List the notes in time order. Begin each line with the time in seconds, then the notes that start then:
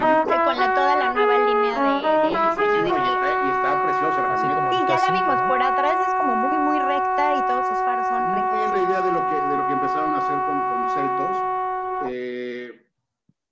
0.00 D#4
0.29 E4
0.57 F#4
1.15 G#4
1.75 C#4
2.02 D#4
2.33 E4
2.57 G#4
2.88 F#4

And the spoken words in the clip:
año. O sea, con la, toda la nueva línea de, diseño de y está, y está, preciosa la camioneta. Sí, ya la vimos, por atrás es como muy, muy recta y todos sus faros son rectos. Muy bien la idea de lo que, de lo que empezaron a hacer con, con Celtos, eh,